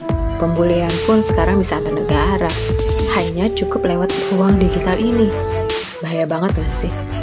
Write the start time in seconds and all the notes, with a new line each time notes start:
0.00 E4
0.84 A4
1.66 G#4
2.52 A4
3.35 G4
5.00 A4